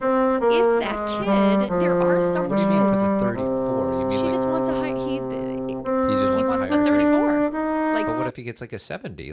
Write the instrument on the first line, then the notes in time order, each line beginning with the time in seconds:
bassoon
0.00 C4
0.40 A#3
0.84 G#3
1.25 G3
1.68 F3
2.49 G3
3.33 C3
5.83 C4
6.68 D4
7.52 D#4